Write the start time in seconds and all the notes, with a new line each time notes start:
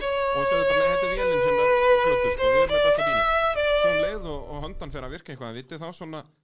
0.00 C#5
1.16 B4
2.38 C5
2.69 D5
2.97 E5
3.55 D5